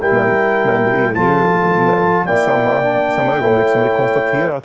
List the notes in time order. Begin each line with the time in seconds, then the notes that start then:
0.00 G3 E4 A#4 G5
1.14 F3 F4 A4 A5
2.25 A#3 E4 D5 G5
2.82 D4
3.38 A3 E4 C#5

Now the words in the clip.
Men, men det är ju nej, i, samma, i samma ögonblick som vi konstaterar att